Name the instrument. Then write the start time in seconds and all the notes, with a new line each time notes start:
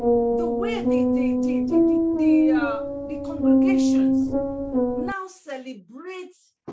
tuba
0.00 A#3
0.84 B3
1.71 E4
2.14 D#4
2.57 C#4
3.41 C4
4.31 C#4
4.73 B3